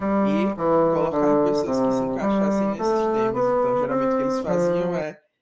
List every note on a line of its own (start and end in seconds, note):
0.00 0.55 G3
0.56 1.11 E3
1.11 1.65 D3
1.65 2.20 C3
2.20 2.76 G3
2.78 3.33 A3
3.33 3.88 B3
3.88 4.43 C4
4.47 5.03 F3